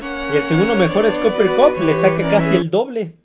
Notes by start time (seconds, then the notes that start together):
0.00 A#3 C#4 C#5 F#5
0.86 B3 D4 D5
1.33 F#4 B4
1.74 E3 G4 C#5
2.19 C#4 A#4 D5
2.38 G#4 E5